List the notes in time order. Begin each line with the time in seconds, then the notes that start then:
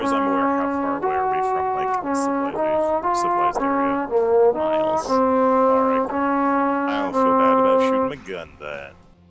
0.00 C#4
1.01 F#4
2.02 C#4
2.55 D#4
3.02 F4
3.58 C#4
4.08 A#3
4.53 D#4
5.07 C4
6.10 C#4
7.11 C4